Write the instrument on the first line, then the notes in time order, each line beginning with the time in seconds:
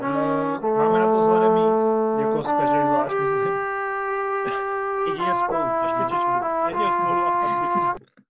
trombone
0.00 C#4
0.60 A3
2.45 D4
3.07 G4
5.18 F4
5.50 E4
6.11 F4
6.41 E4
6.72 F4